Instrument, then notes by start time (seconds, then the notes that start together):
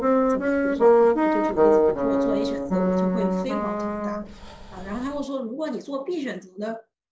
bassoon
0.00 C4
0.38 C#4
0.79 A#3
1.14 D#4
1.55 D#3
1.94 C#3
2.69 F#3
3.47 G#3